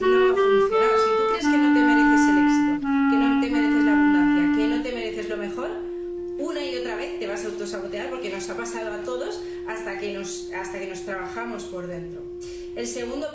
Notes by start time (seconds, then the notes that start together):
0.01 F#4
0.34 G4
0.69 A4
1.41 D4
2.80 C#4
3.49 D4
4.87 F4